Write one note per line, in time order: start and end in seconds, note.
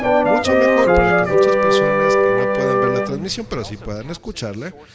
0.00 0.44 B3
0.00 0.44 D4
0.00 0.42 D5
0.00 0.24 G5
0.25 0.44 F5
0.44 0.85 C4
0.44 0.87 G4
0.44 1.07 C5
0.44 0.86 D#5
0.85 1.27 F3
0.85 1.27 G#4
0.85 1.25 F5
1.08 1.29 D5
1.25 3.18 G3
1.25 3.14 G4
1.25 3.17 B4
1.25 3.12 D5